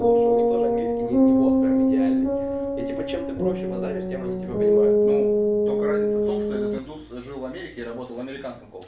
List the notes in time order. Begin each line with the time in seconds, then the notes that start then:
0.00 A#3
1.11 C4
2.23 C#4
3.39 F#3
4.52 G#3